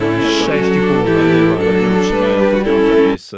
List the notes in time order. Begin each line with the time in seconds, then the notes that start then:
0.00 A3 C#4 E4 A4
0.30 G#3
0.49 F#3 F#4
0.80 D4
1.05 E3 E4 G4
1.56 F#3 D4 A4
2.08 G3 B4
2.39 G4
2.52 F#4
2.64 C#4 E4 A4
2.90 A3
3.03 G3